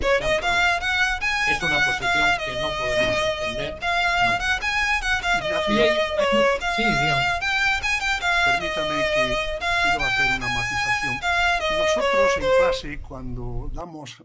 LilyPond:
\new Staff \with { instrumentName = "violin" } { \time 4/4 \tempo 4 = 150 cis''8 dis''8 f''4 fis''4 gis''4 | fis''4 f''4 dis''2~ | dis''4. f''4. fis''8 gis''8~ | gis''8 fis''8 f''8 dis''2 cis''8~ |
cis''8 f''2 g''4 gis''8 | g''8 f''4 dis''2~ dis''8 | f''4 g''4 gis''2 | f''4 dis''4 cis''4 c''4 | }